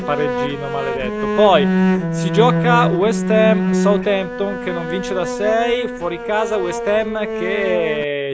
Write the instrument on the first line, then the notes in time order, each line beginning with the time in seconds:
cello
0.00 B3
0.50 A#3
1.01 G#3
1.51 F#3
1.99 E3
3.03 F#3
4.04 B3
6.00 A#3
7.00 A3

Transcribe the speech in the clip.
pareggino maledetto poi si gioca West Ham Southampton che non vince da 6, fuori casa West Ham che